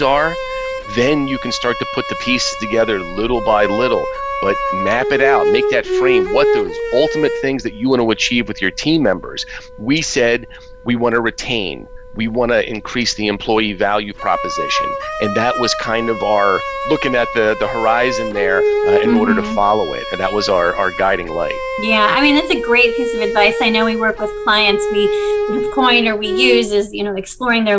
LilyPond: \new Staff \with { instrumentName = "viola" } { \time 4/4 \tempo 4 = 72 c''4 cis''2. | c''4 cis''4 gis'4 fis'8 gis'8 | ais'4 b'2.~ | b'1~ |
b'4 cis''4 dis''4 cis''4~ | cis''4 c''4 gis'4 cis''4~ | cis''4. c''4. ais'4~ | ais'4 gis'2~ gis'8 fis'8 | }